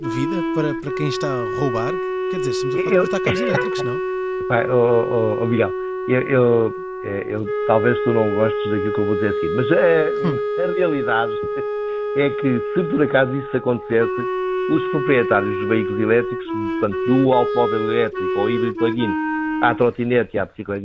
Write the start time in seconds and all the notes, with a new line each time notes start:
0.00 E4
0.83 F#4
7.42 G#4
13.98 F#4
16.44 E4
16.88 F#4
17.28 G#4
18.12 F#4
18.74 E4
18.96 D#4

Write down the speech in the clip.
de vida para, para quem está a roubar? Quer dizer, estamos a falar eu... de cortar cabos elétricos, não? Pai, oh, oh, oh Miguel, eu, eu, eu, talvez tu não gostes daquilo que eu vou dizer a seguir, mas a, hum. a realidade é que se por acaso isso acontecesse, os proprietários dos veículos elétricos, portanto, do automóvel elétrico ou híbrido plug-in à trotinete e à bicicleta